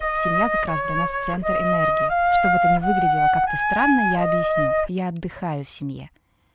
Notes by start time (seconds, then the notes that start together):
0.00 D#5
0.66 C#5
1.42 D#5
2.09 F5
2.80 F#5
3.46 G#5
4.16 D#5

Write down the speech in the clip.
Семья как раз для нас центр энергии. Чтобы это не выглядело как-то странно, я объясню. Я отдыхаю в семье.